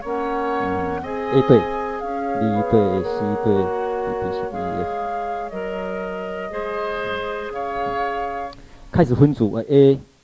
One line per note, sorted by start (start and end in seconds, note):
0.00 1.01 A#3
0.00 1.03 C#4
0.00 1.00 C#5
0.00 1.04 F#5
1.01 2.01 C4
1.01 3.52 G#4
1.01 2.02 D#5
1.01 2.00 G#5
2.00 2.51 C#4
2.00 6.52 C#5
2.00 3.00 F5
2.53 3.01 B3
3.01 4.50 A#3
3.01 4.51 F#5
3.52 4.51 F#4
4.50 5.50 G#3
4.50 5.51 G#4
4.50 5.49 F5
5.49 6.51 F#3
5.49 6.50 A#4
5.49 7.49 D#5
6.50 7.49 G#3
6.50 8.50 G#4
6.50 7.52 C5
7.49 8.49 C#3
7.49 8.54 C#5
7.49 8.52 F5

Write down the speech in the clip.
嗯 A 队、B 队、C 队、D、B、C、D、E、F。开始分组，A